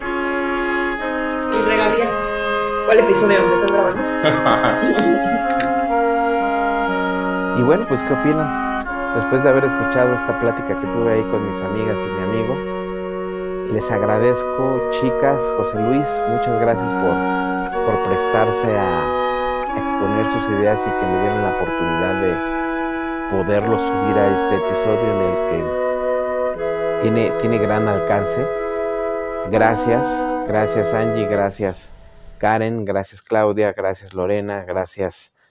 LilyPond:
<<
  \new Staff \with { instrumentName = "flute" } { \time 4/4 \tempo 4 = 61 cis''4 dis''2 cis''4 | dis''4 f''2 dis''4~ | dis''4 cis''2.~ | cis''2 dis''2 |
f''4 fis''2 gis''4~ | gis''4 fis''4 gis''2 | fis''4 e''4 dis''4 e''4~ | e''2 fis''4 e''4 | }
  \new Staff \with { instrumentName = "oboe" } { \time 4/4 gis'4. ais'8 c''4 ais'4 | gis'2 ais'2 | gis'8 fis'8 f'2 ais'4~ | ais'2 b'2~ |
b'4 ais'4 cis''4 dis''4 | cis''4 b'2. | cis''2 b'2~ | b'1 | }
  \new Staff \with { instrumentName = "clarinet" } { \time 4/4 f'4 dis'4 gis'4 f'4 | dis'4 cis'2. | c'4 cis'2. | fis'1 |
gis'4 cis'4 fis'2 | e'4 fis'4 e'2 | cis'4 fis'2 gis'4~ | gis'2 dis'4 gis'4 | }
  \new Staff \with { instrumentName = "bassoon" } { \time 4/4 cis'4 c'4 gis4 ais4 | c'4 cis'8 c'8 ais8 gis8 fis4 | gis4 cis2 fis4~ | fis2 b4 ais4 |
gis4 fis4 ais4 b4 | cis'4 dis'4 e'2 | ais2 b4 e4~ | e4 e'4 b4 e4 | }
>>